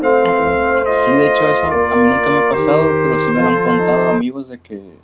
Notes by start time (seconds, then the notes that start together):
0.00 A3 C4 C5 F5
0.85 F4 D#5
1.70 A#3 A#4 D5
2.52 D#3 G4 C5
3.36 F3 F4 A4
3.78 D#4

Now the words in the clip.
algo. Sí, de hecho eso a mí nunca me ha pasado, pero sí me lo han contado amigos de que,